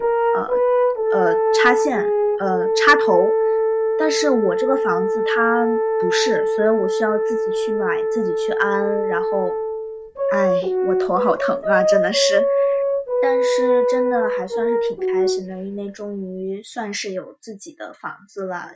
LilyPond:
\new Staff \with { instrumentName = "horn" } { \time 4/4 \tempo 4 = 124 ais'4 b'4 a'2 | gis'4 a'2.~ | a'1~ | a'1~ |
a'1~ | a'4 cis''4 fis'4 b'8 cis''8 | dis''4 cis''2 b'4~ | b'2 ais'4 fis'4 | }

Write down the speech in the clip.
呃呃插线呃插头。但是我这个房子它不是，所以我需要自己去买，自己去安。然后，哎，我头好疼啊，真的是。但是真的还算是挺开心的，因为终于算是有自己的房子了。